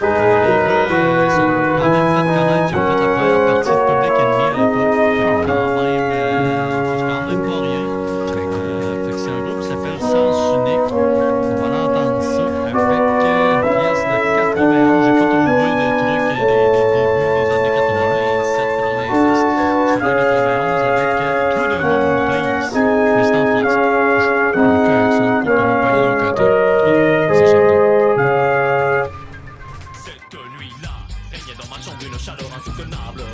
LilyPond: <<
  \new Staff \with { instrumentName = "trumpet" } { \time 4/4 \tempo 4 = 66 b'2 gis''4 fis''4 | cis''4 dis''4 f''2 | fis''1~ | fis''2 d''4 e''4 |
fis''4 gis''4 a''2~ | a''2 f''2 | fis''4 gis''4 f''4 fis''4 | f''4 dis''2 f''4 | }
  \new Staff \with { instrumentName = "horn" } { \time 4/4 gis'8 ais'8 b'2 ais'8 c''8 | cis''4 gis'2. | ais'2. b'4 | cis''2 b'4. a'8~ |
a'4 b'4 cis''2~ | cis''4 a'8 b'8 cis''2~ | cis''4 gis'2. | cis''2 c''4 cis''4 | }
  \new Staff \with { instrumentName = "trombone" } { \time 4/4 dis'4 fis'4 e'8 dis'8 cis'4 | fis'8 e'8 dis'4 cis'2~ | cis'2. dis'4 | cis'2 fis'4 e'4 |
d'2 e'2~ | e'4 fis'4 gis'2 | cis'4 dis'4 cis'4 dis'4 | cis'4 ais'4 gis'2 | }
  \new Staff \with { instrumentName = "tuba" } { \time 4/4 gis8 fis8 e8 dis8 e4 fis8 gis8 | ais4 c'4 cis'4 cis4 | fis2. b4 | ais2 b4 cis'4 |
d'4 b4 a2~ | a4 d'4 cis'2 | ais4 c'4 cis'4 c'4 | ais8 gis8 fis8 dis8 gis4 cis4 | }
>>